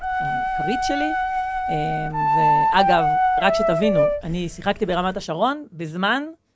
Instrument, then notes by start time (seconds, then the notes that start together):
flute
0.00 F#5
2.12 A5
2.77 G5
2.97 F#5
3.39 E5
3.81 D5